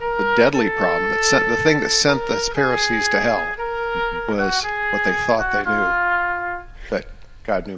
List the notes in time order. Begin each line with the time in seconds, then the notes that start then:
0.00 A#4
0.53 A4
2.07 A#4
2.55 G#4
3.58 A#4
4.37 F#4
4.62 G#4
5.38 F#4
5.64 F4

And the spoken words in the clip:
the deadly problem that sent the thing that sent the Pharisees to hell was what they thought they knew, that God knew